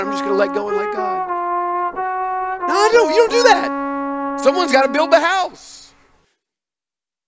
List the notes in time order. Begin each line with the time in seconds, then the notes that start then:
0.00 C#4
0.68 G#4
0.96 F#4
1.27 F4
1.95 F#4
2.60 F4
2.94 D#4
3.29 C#4